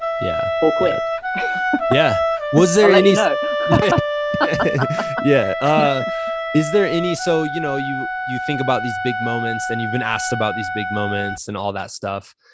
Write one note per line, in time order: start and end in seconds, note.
0.00 1.20 E5
1.21 1.79 F#5
1.79 2.38 E5
2.38 4.78 D5
4.79 7.17 E5
7.17 11.37 F#5